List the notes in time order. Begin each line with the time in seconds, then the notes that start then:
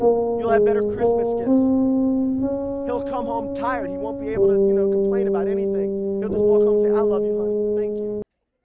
0.00 A#3
0.47 G#3
0.99 A#3
1.45 C4
2.40 C#4
4.35 G3
6.32 G#3